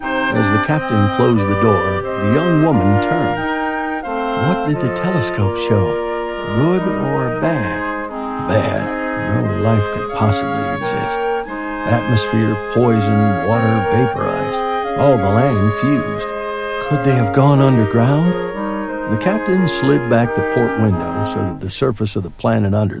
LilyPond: <<
  \new Staff \with { instrumentName = "flute" } { \time 4/4 \tempo 4 = 89 g''2 d''4 dis''4 | f''4 g''4 f''4 dis''4 | d''2 dis''4 c''4 | gis'4 dis''2 f''4 |
g''4 gis''2 f''4 | g''4 gis''8 g''8 f''4 dis''4~ | dis''4 f''4 dis''4 cis''4 | c''4 ais'2 gis'4 | }
  \new Staff \with { instrumentName = "oboe" } { \time 4/4 c''8 d''8 dis''4 d''4 c''4 | ais'2 c''4 a'4 | ais'2. gis'4 | dis'4 gis'4 c''4 cis''4~ |
cis''4 c''2 cis''4~ | cis''4 dis''4. cis''4. | c''4. ais'2~ ais'8~ | ais'8 gis'4. g'4 dis'4 | }
  \new Staff \with { instrumentName = "clarinet" } { \time 4/4 dis'8 d'8 c'4 g'2 | f'4 dis'4 c'4 f'4~ | f'2 dis'2 | c'4 dis'4 gis'2 |
ais'4 dis'4 gis'2 | ais'4 gis'2.~ | gis'2 g'4 gis'8 dis'8~ | dis'4 f'4 dis'8 cis'8 c'4 | }
  \new Staff \with { instrumentName = "bassoon" } { \time 4/4 c4 c'4 b4 c'4 | d'4 dis'4 a4 f4 | ais4. gis8 g8 dis8 gis4~ | gis4 c'4 gis4 cis'4 |
ais4 gis2 cis'4 | c'8 ais8 c'4 cis'4 gis4~ | gis4 cis'4 dis'4 f8 g8 | gis4 cis4 dis4 gis,4 | }
>>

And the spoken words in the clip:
As the captain closed the door, the young woman turned. What did the telescope show? Good or bad? Bad. No life could possibly exist. Atmosphere poisoned, water vaporized, all the land fused. Could they have gone underground? The captain slid back the port window so that the surface of the planet under